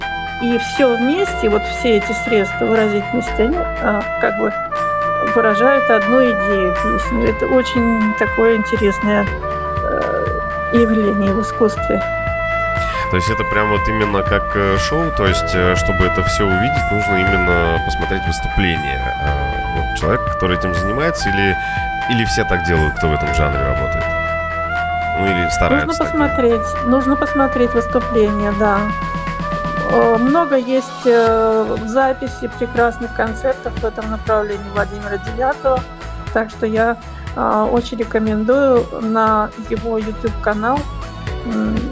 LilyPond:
\new Staff \with { instrumentName = "trumpet" } { \time 4/4 \tempo 4 = 51 g''4 f''2 e''4 | d''2 c''2 | d''2 e''4 c''4 | d''4 e''4 f''4 g''4~ |
g''4 d''4 g''4. f''8 | e''4 f''4 e''8 d''4. | cis''4 d''4 fis''2~ | fis''1 | }